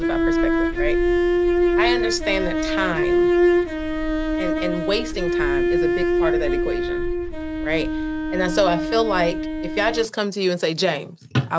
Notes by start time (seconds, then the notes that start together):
0.00 E4
0.74 F4
2.20 D#4
2.94 F4
3.66 D#4
5.17 F4
7.31 D#4